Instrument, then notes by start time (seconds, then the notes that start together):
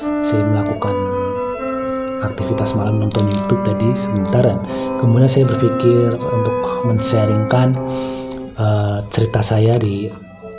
bassoon
0.00 D4
0.79 B3
1.58 C4
2.35 C3
3.12 G3
4.65 C3
5.41 C4
6.17 B3
6.95 C4
7.72 C3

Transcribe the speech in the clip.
saya melakukan aktivitas malam nonton YouTube tadi sementaran. Kemudian saya berpikir untuk men-sharingkan uh, cerita saya di